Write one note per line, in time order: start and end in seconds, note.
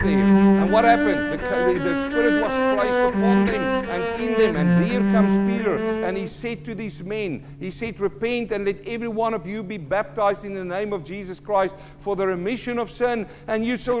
0.02 0.67 G3
0.67 1.36 D4
1.41 1.76 B3
1.77 2.11 C#4
2.11 2.45 D4
2.45 2.78 C4
2.78 3.12 B3
3.12 3.47 G3
3.50 3.84 C4
3.84 4.19 A#3
4.19 4.54 A3
4.54 4.88 F3
4.88 5.58 G3
5.58 6.27 A3
6.27 13.93 D3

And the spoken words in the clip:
there. And what happened? The, the, the, Spirit was placed upon them and in them. And there comes Peter. And he said to these men, He said, Repent and let every one of you be baptized in the name of Jesus Christ for the remission of sin, and you shall